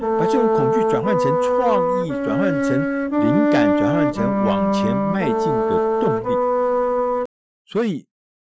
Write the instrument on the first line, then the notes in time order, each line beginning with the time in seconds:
bassoon
0.00 A3
1.02 B3
2.08 C#4
3.10 D4
4.15 G3
5.18 A3
6.23 B3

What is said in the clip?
把这种恐惧转换成创意，转换成灵感，转换成往前迈进的动力。所以，